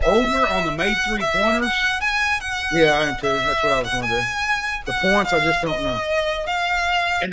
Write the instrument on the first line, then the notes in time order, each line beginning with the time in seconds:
violin
0.02 E5
0.78 F#5
1.20 E5
1.62 F#5
2.00 G#5
2.40 F#5
3.23 E5
3.84 F#5
4.02 G#5
4.86 F#5
5.24 F5
5.66 D#5
6.46 F5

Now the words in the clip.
over on the made three pointers. yeah, I am too. That's what I was gonna do. The points, I just don't know. And